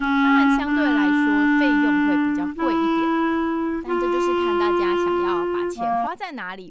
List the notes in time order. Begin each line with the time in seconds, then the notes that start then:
0.00 C#4
0.63 D4
2.55 E4
3.86 F4
5.75 A#3